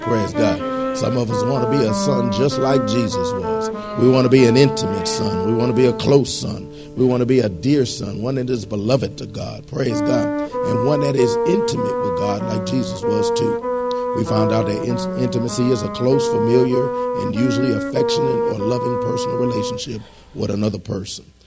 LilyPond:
\new Staff \with { instrumentName = "bassoon" } { \time 4/4 \tempo 4 = 97 e'8 d'8 c'4 b8 a8 g4 | c'4 b8 a8 gis4 a4~ | a2 d2~ | d1 |
d'4 b4 ais4 b4 | fis4 ais4 b4 e4 | fis4 gis4 ais4 b4 | cis'4 ais4 b2 | }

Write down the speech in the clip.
Praise God. Some of us want to be a son just like Jesus was. We want to be an intimate son. We want to be a close son. We want to be a dear son, one that is beloved to God. Praise God. And one that is intimate with God like Jesus was too. We found out that in- intimacy is a close, familiar, and usually affectionate or loving personal relationship with another person.